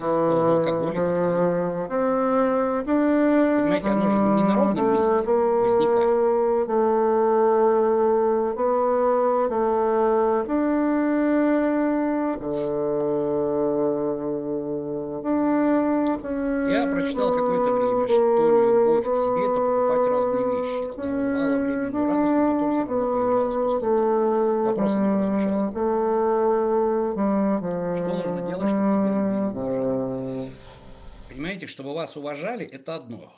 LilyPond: \new Staff \with { instrumentName = "bassoon" } { \time 4/4 \tempo 4 = 63 e4 f4 c'4 d'4 | g4 a8 ais4. a4~ | a4 b4 a4 d'4~ | d'4 d2. |
d'4 cis'4 b4 ais4 | b2 cis'4 d'4 | b4 a4 g4 a4~ | a8 g8 f4 g4 c4 | }